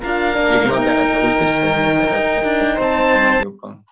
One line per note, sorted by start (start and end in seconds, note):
0.00 0.37 D4
0.00 0.33 F4
0.00 2.74 A#4
0.00 0.72 F5
0.33 0.69 A#3
0.33 0.67 D4
0.69 3.43 D#4
0.69 1.38 D#4
0.69 2.80 G5
1.39 2.08 D#3
2.09 2.43 D#4
2.43 2.77 D4
2.74 3.43 C4
2.74 3.43 C5
2.81 3.43 A5